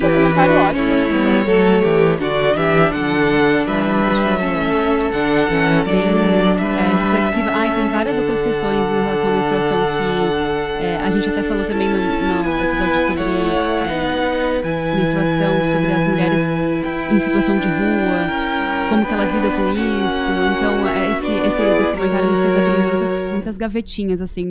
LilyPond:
<<
  \new Staff \with { instrumentName = "violin" } { \time 4/4 \tempo 4 = 82 b'4 cis''2 d''8 e''8 | fis''4 e''2 fis''4 | d''4 e''2 fis''4~ | fis''1 |
a''4 gis''4 fis''2 | gis''2. g''4~ | g''2. fis''4~ | fis''8 e''8 d''4 cis''2 | }
  \new Staff \with { instrumentName = "violin" } { \time 4/4 g'8 fis'8 e'4 a'8 g'8 fis'8 g'8 | a'4 b'4 a'2~ | a'4 b'4 a'2~ | a'1~ |
a'4 b'4 cis''4 b'4~ | b'1~ | b'4 ais'4 b'4 fis'4~ | fis'4. gis'8 ais'2 | }
  \new Staff \with { instrumentName = "viola" } { \time 4/4 e'8 d'8 cis'8 b8 a4 d'4~ | d'2 cis'4 d'8 cis'8 | d'2 cis'4 d'4~ | d'1 |
e'2. dis'4 | e'1~ | e'2 d'4 cis'4~ | cis'4 d'8 e'8 fis'2 | }
  \new Staff \with { instrumentName = "cello" } { \time 4/4 e4 a8 g8 fis8 e8 d8 e8 | d4 g4 a4 d8 e8 | fis4 g4 a4 d4~ | d2. d'4 |
cis'4 b4 a4 b4 | e2. e'4 | d'4 cis'4 b4 ais4~ | ais4 b4 fis2 | }
>>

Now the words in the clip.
documentário Azul. ótimo, eu também gosto. É, né? Ai, me deixou bem é, reflexiva. Ah, tem várias outras questões em relação à menstruação que é, a gente até falou também no, no episódio sobre é, menstruação, sobre as mulheres em situação de rua, Ai, como que elas lidam com isso. Então, é, esse, esse documentário me fez abrir muitas, muitas gavetinhas, assim,